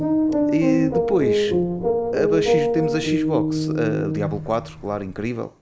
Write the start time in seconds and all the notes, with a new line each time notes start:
0.00 D#4
0.32 D4
0.61 C4
0.92 A#3
1.19 G#3
1.50 F3
1.83 A#3
2.14 G#3
2.45 A#3
3.03 D#3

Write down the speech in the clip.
E depois a X, temos a Xbox, o Diablo 4, claro, incrível.